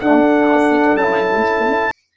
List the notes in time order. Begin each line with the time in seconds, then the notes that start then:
0.00 D4 A4 F#5
0.96 C#4 E4 A5